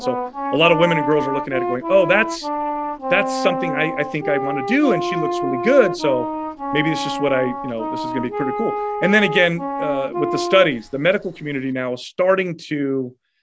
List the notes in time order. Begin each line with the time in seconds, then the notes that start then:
0.00 B3
0.31 C#4
0.58 D4
1.48 F4
1.77 E4
2.39 D4
2.97 C4
4.19 G4
4.78 F4
5.96 D#4
6.54 C#4
7.74 D#4
8.28 G#4
9.53 C#4
10.10 F4